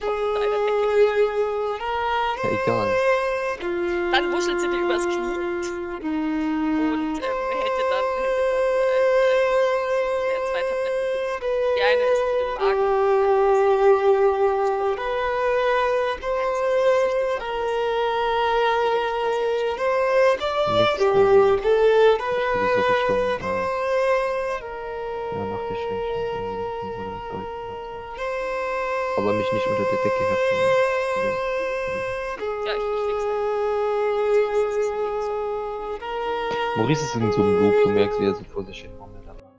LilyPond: \new Staff \with { instrumentName = "violin" } { \time 4/4 \tempo 4 = 50 gis'4. ais'8 c''4 f'4~ | f'4 dis'4 c''2~ | c''4. b'4 g'4.~ | g'8 b'4 c''4 ais'4.~ |
ais'8 c''8 d''8 g'8 a'8 b'4 c''8~ | c''8 ais'2. c''8~ | c''2. gis'4~ | gis'2 ais'4 gis'4 | }